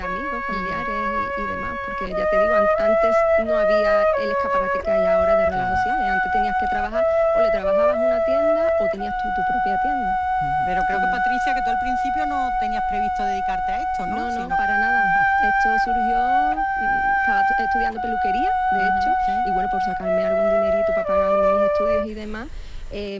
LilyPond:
\new Staff \with { instrumentName = "flute" } { \time 4/4 \tempo 4 = 87 cis''2. dis''4 | e''4 dis''4 cis''4 e''4 | fis''2 e''4 d''8 e''8~ | e''4 fis''2.~ |
fis''1~ | fis''4 g''2 fis''4 | g''2 fis''2~ | fis''4 e''4. d''4. | }